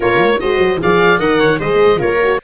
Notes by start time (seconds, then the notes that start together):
0.00 A#3 F4 A#4 C#5
0.40 G#3 F#4 C5 D#5
0.58 F#3
0.80 F3 G#4 D5 F5
1.19 D#3 A#4 D#5 F#5
1.39 C#5
1.59 G#3 G#4 C5 D#5
1.97 A#3 F4 A#4 C#5
2.22 F#4